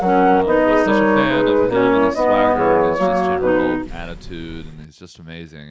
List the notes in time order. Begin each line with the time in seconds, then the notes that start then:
0.00 F#3 C#4 A#4 F#5
0.45 B3 D#4 D#5
0.65 G#4
0.85 G3 A#4 C#5
1.29 G#3 G#4 B4
1.69 A#3 C#4 F#4 C#5
1.92 E4
2.14 B3 D#4 D#5
2.54 E3 G#4 C#5
2.97 F#3 A#3 F#4
3.39 B2 D#4 B4